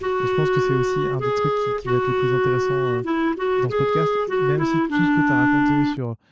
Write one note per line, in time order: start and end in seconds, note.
0.00 1.19 F#4
1.19 1.80 G#4
1.85 3.04 F#4
3.04 3.34 E4
3.36 3.67 F#4
3.68 4.27 G#4
4.27 4.57 F#4
4.57 4.88 E4
4.88 5.96 D4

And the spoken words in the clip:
et je pense que c'est aussi un des trucs qui, qui va être le plus intéressant dans ce podcast, même si tout ce que tu as raconté sur